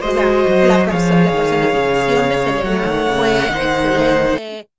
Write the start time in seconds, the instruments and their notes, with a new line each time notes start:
0.00 cello G#3, viola F#4, violin C5 D#5
0.47 cello F#3
0.88 cello F3, viola G#4, violin C#5 F5
1.31 cello D#3
1.74 cello C#3
2.62 cello F#3, viola A3, violin F#5
2.84 cello D#3
3.09 cello C#3
3.49 cello D#3, viola D#4, violin C5